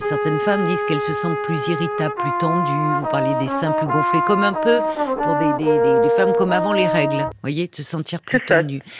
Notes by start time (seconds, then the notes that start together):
0.01 G#4
2.16 F4
3.03 D#4
3.46 C#4
3.65 D#4
3.88 F4
4.53 D#4
4.96 D4
5.06 C4
5.18 D4
5.62 A#3
6.47 D#4